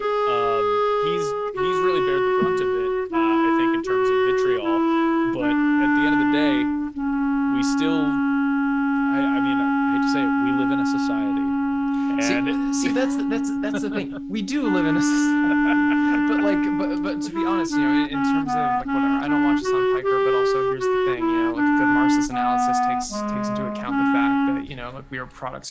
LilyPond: \new Staff \with { instrumentName = "clarinet" } { \time 4/4 \tempo 4 = 78 gis'2 fis'2 | e'4 fis'4 e'4 d'4~ | d'4 cis'2.~ | cis'1~ |
cis'2. d'4~ | d'2~ d'8 e'8 d'8 cis'8 | b8 cis'8 d'8 fis'8 g'4 fis'8 e'8 | d'4 b4 gis4 cis'4 | }